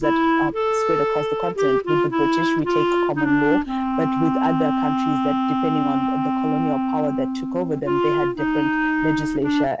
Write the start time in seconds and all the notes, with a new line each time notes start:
0.01 E4
0.52 A4
1.55 G4
1.84 F4
2.09 E4
2.63 F4
3.13 D#4
3.24 D4
3.65 C4
7.83 F4
8.35 D#4
9.40 D4